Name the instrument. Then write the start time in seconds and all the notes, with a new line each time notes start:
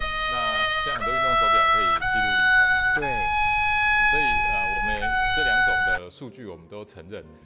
oboe
0.00 D#5
1.00 E5
2.00 F#5
3.01 G#5
5.00 F#5